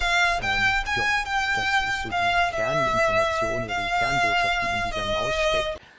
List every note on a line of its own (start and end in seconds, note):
0.00 0.40 F5
0.42 0.84 G5
0.85 1.25 G#5
1.25 2.09 G5
2.11 2.52 F5
2.52 3.68 E5
3.68 4.91 F5
4.91 5.75 D#5